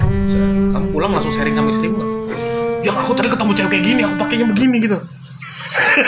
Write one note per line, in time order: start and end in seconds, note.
0.00 1.14 G3
1.16 2.31 A3
2.33 2.89 A#3
2.89 3.44 C4
3.44 4.59 D4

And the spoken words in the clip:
Bisa- kamu pulang langsung sharing sama istrimu nggak? Yang aku tadi ketemu cewek kayak gini aku pakainya begini gitu.